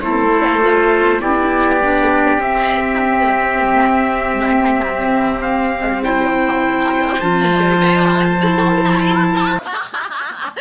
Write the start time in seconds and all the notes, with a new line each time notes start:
0.00 A3 E4 A4 C5
0.60 F4
1.20 B3 E4 G4 D5
1.81 D4
2.38 C4 E5
5.41 F5
6.02 E4 C5 G5
7.20 F3 F4 A5
8.41 E4